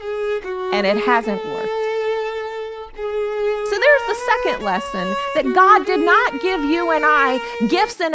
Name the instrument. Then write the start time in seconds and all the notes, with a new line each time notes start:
violin
0.00 G#4
0.44 F#4
0.86 G#4
1.23 A4
2.96 G#4
3.77 A#4
4.18 B4
4.60 C#5
5.43 F#4
5.84 G#4
6.26 A#4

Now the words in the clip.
And it hasn't worked. So there's the second lesson that God did not give you and I gifts and